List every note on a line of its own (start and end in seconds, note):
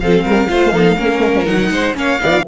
0.00 0.23 F3
0.00 0.48 C4
0.00 0.24 A4
0.00 1.45 F5
0.23 0.47 G3
0.23 0.48 A#4
0.48 0.71 A3
0.48 0.72 F4
0.48 0.72 C5
0.71 0.96 F3
0.71 0.97 D#4
0.71 0.97 A4
0.97 1.45 A#3
0.97 1.45 C#4
0.97 1.70 A#4
1.45 1.70 F#3
1.45 1.93 D#4
1.45 1.94 F#5
1.70 1.95 G#3
1.70 1.96 C5
1.93 2.19 A#3
1.93 2.18 C#4
1.93 2.21 C#5
1.93 2.43 F5
2.19 2.43 B3
2.19 2.43 D#4
2.19 2.43 D5